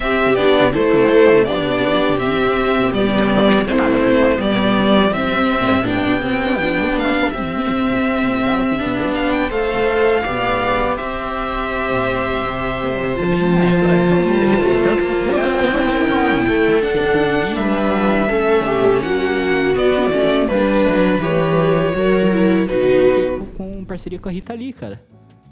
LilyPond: <<
  \new Staff \with { instrumentName = "violin" } { \time 4/4 \tempo 4 = 82 e''8 d''8 c''4 d''4 e''4 | d''4 c''4 d''4 e''4 | g''4. f''8 e''2~ | e''8 f''16 g''16 f''2 e''4~ |
e''2 a''2~ | a''4 g''2 fis''4 | e''2 fis''4 d''4 | b'4 cis''2 b'4 | }
  \new Staff \with { instrumentName = "viola" } { \time 4/4 g'4 a'4 g'2~ | g'4 e'4 g'2~ | g'1~ | g'4 c''4 d''4 c''4~ |
c''1~ | c''4.~ c''16 ais'8. a'4. | b'4 a'8 g'8 fis'2 | b'2 ais'4 fis'4 | }
  \new Staff \with { instrumentName = "viola" } { \time 4/4 c'8 d'8 e'4 d'4 c'4 | b4 c'4 b4 c'4 | d'8 c'8 d'4 c'2 | d'4 a'4 g'2~ |
g'2 f'2~ | f'4. e'4. d'4~ | d'4 cis'2 b8 cis'8 | d'4 g'4 fis'8 e'8 dis'4 | }
  \new Staff \with { instrumentName = "cello" } { \time 4/4 c'8 b8 a4 b4 c'4 | g4 a4 g4 c'4 | b2 c'2 | b4 a4 b4 c'4~ |
c'4 c4 f4. g8 | a8 ais8 c'4 cis'8 a8 d'4 | g4 a4 ais4 b8 a8 | g8 fis8 e4 fis4 b,4 | }
>>